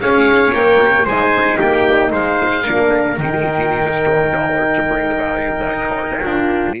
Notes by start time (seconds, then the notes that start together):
0.00 C#4 G#4 C#5 F5
0.51 A#3 A#4 G5
1.05 G#3 D#4 C5 G#5
1.57 A#3 G4 G5
2.11 G#3 C5 F5
2.62 A#3 D4 A#4
3.17 D#3 D#4 G5
5.66 D#4
6.23 D4 F4